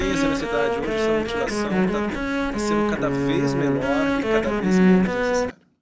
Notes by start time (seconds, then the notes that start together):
0.00 C#4
0.40 A#3
0.86 A3
1.26 A#3
1.49 G#3
1.70 F#3
1.88 G#3
2.14 C#4
2.53 G#3
2.97 C#3
3.82 C#4
4.22 A3
4.44 G#3
4.62 F#3
5.06 B3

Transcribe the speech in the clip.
tem essa necessidade. Hoje essa mutilação está tá sendo cada vez menor e cada vez menos necessário.